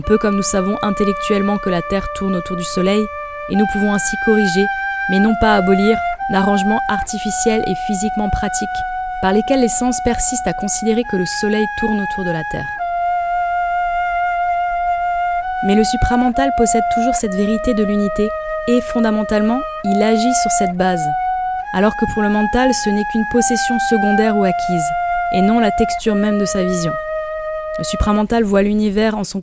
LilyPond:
\new Staff \with { instrumentName = "flute" } { \time 4/4 \tempo 4 = 68 d''1 | g''2 f''4 g''4 | fis''1~ | fis''8 gis''2 f''4.~ |
f''4. fis''4 f''4 dis''8~ | dis''2~ dis''8 f''4 fis''8~ | fis''8 gis''2 g''4 f''8~ | f''4. dis''2~ dis''8 | }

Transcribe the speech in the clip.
peu comme nous savons intellectuellement que la Terre tourne autour du Soleil, et nous pouvons ainsi corriger, mais non pas abolir, l'arrangement artificiel et physiquement pratique par lesquels les sens persistent à considérer que le Soleil tourne autour de la Terre. Mais le supramental possède toujours cette vérité de l'unité, et fondamentalement, il agit sur cette base, alors que pour le mental ce n'est qu'une possession secondaire ou acquise, et non la texture même de sa vision. Le supramental voit l'univers en son